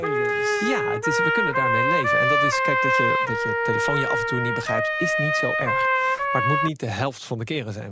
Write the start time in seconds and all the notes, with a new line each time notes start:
0.02 G#4
1.02 A#4
1.53 C5
2.03 D5
2.52 C5
3.26 A#4
4.66 D#5
5.66 C5
6.18 C#5